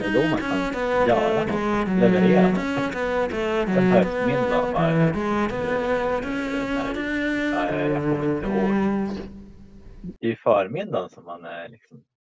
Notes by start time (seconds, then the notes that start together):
0.00 D#4
0.40 C#4
0.73 B3
1.10 A3
1.50 G#3
1.86 F#3
2.55 C#4
2.93 B3
3.31 A3
3.67 F#3
4.02 B3
4.77 E3
5.14 G#3
5.49 B3
6.23 C#4
6.95 D4
7.69 D3
8.42 G3